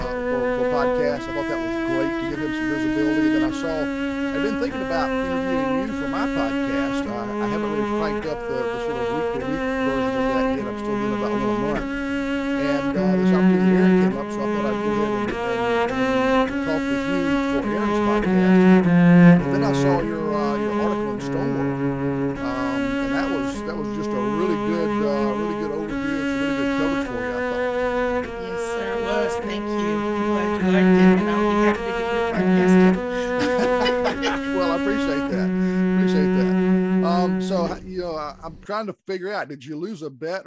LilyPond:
\new Staff \with { instrumentName = "cello" } { \time 4/4 \tempo 4 = 51 b4 e'4 dis'4 cis'4 | c'4 cis'4 gis4 ais4 | c'4 gis4 cis'4 fis4 | gis4 ais8 c'8 cis'4 gis8 fis8 |
f8 cis8 gis4 cis4 cis'4 | gis2 cis'4 b4 | ais4 gis4 fis8 gis8 ais8 fis8 | b4 cis'4 fis2 | }